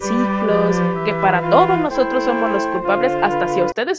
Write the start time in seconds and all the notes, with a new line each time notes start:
0.00 G3 G4 B4 D5
0.48 F3
0.93 E3 E5
1.40 F4 F5
1.88 A3 E4 C5 G5
2.81 D3 F4 F5
3.28 B4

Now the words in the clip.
ciclos, que para todos nosotros somos los culpables, hasta si a ustedes